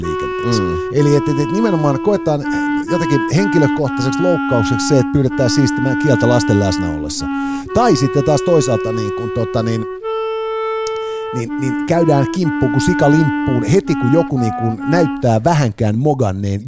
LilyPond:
\new Staff \with { instrumentName = "clarinet" } { \time 4/4 \tempo 4 = 126 fis'2 e'2~ | e'4 d'4 e'4 d'4 | cis'2. d'4~ | d'2. cis'4 |
fis'1~ | fis'4 a'2. | d'4 e'4 d'2~ | d'4 cis'4 b4 cis'4 | }